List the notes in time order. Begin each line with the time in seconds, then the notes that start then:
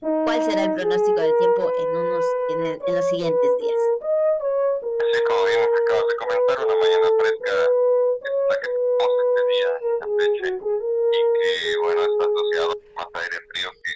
0.02 D#4
0.80 G#4
1.20 A#4
1.59 B4
2.80 C#5
3.21 B4
3.60 A#4
4.01 D#5
4.40 C#5
4.82 A#4
6.22 B4
6.58 A4
7.40 B4
8.21 C#5
8.62 B4
9.81 A#4
10.01 G#4
10.39 F#4
10.61 G#4
10.79 A#4
11.61 G#4